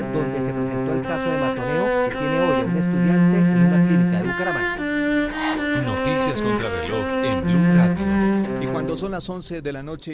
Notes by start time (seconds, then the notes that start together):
0.00 C3
1.04 C4
1.57 B3
2.13 C4
2.65 F3
4.25 F4
4.77 D4
5.31 D#4
5.57 D4
5.83 C4
6.34 G#3
6.61 A#3
6.91 C4
7.42 F3
7.95 G3
8.44 C3